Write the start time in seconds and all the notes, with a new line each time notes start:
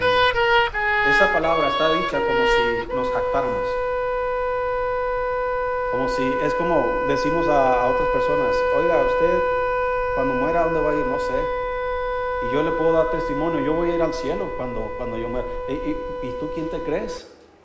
0.00 B4
0.34 A#4
0.73 G#4
1.42 C#5
2.12 A#4
2.89 B4